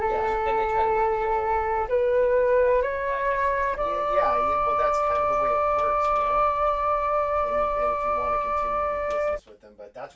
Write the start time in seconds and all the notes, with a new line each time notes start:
0.00 A4
1.88 B4
2.82 C#5
3.76 D5